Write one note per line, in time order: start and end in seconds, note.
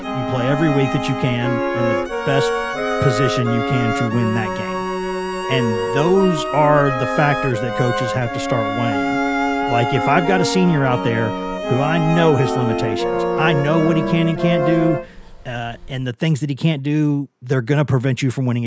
0.00 1.37 G#3
0.00 1.36 C4
0.00 2.07 G#4
0.00 1.38 D#5
1.37 1.71 C#4
1.37 2.08 F4
1.37 2.05 C#5
1.74 2.08 C4
2.05 2.73 A#3
2.05 2.75 A#4
2.05 2.75 C#5
2.05 3.41 F#5
2.73 3.41 C4
2.73 4.11 G#4
2.73 3.43 D#5
3.43 4.10 C#4
3.43 6.13 C#5
3.43 4.10 F5
4.10 5.47 F#3
4.10 6.83 F#4
4.10 6.83 A#5
5.48 6.16 A#3
6.13 6.50 D#4
6.13 7.49 D#5
6.51 6.85 C#4
6.83 7.52 C4
6.83 8.87 G#4
6.83 7.53 G#5
7.51 8.20 G#3
7.51 8.19 C5
7.51 8.21 F#5
8.21 9.92 C#4
8.21 8.90 C#5
8.21 10.90 F5
8.87 11.60 C#4
8.87 10.23 G#4
9.92 10.26 C4
10.23 10.60 A#3
10.23 11.59 A#4
10.61 10.95 G#3
10.90 11.63 F#3
10.90 12.95 D#5
11.62 12.31 G#3
11.62 12.98 C4
11.62 12.30 G#4
12.30 12.96 A3
12.30 12.64 F#4
12.66 13.67 F4
12.96 13.65 F3
12.96 13.64 A#3
12.96 14.37 C#5
13.64 14.32 A#2
13.64 14.34 G3
13.64 14.35 E4
14.34 15.02 F3
14.34 15.03 A3
14.34 15.03 F4
14.34 15.06 C5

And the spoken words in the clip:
You play every week that you can and the best position you can to win that game. And those are the factors that coaches have to start weighing. Like if I've got a senior out there who I know his limitations, I know what he can and can't do, uh, and the things that he can't do, they're going to prevent you from winning